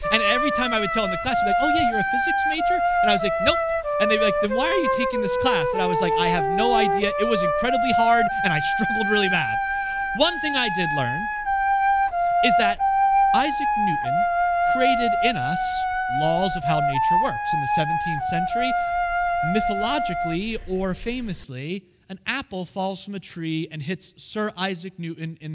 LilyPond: \new Staff \with { instrumentName = "flute" } { \time 4/4 \tempo 4 = 94 d''4 e''4 f''4 g''4 | f''4 e''4 d''4 c''4 | b'4 a'4 g'4 d''4 | f''4 g''2. |
gis''2 g''4 f''4 | g''4 gis''4 f''2 | fis''2 f''8 a''8 gis''4~ | gis''8 fis''8 f''2. | }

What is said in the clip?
And every time I would tell in the class, they'd be like, Oh, yeah, you're a physics major? And I was like, Nope. And they'd be like, then why are you taking this class? And I was like, I have no idea. It was incredibly hard and I struggled really bad. One thing I did learn is that Isaac Newton created in us laws of how nature works. In the 17th century, mythologically or famously, an apple falls from a tree and hits Sir Isaac Newton in